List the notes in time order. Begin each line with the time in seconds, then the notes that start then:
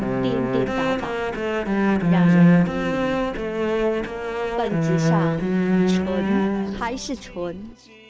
0.00 C3
0.67 C4
0.99 A#3
1.35 A3
1.66 G3
2.01 F3
2.66 C4
3.36 A3
4.05 A#3
4.71 E3
5.41 F#3
6.05 G3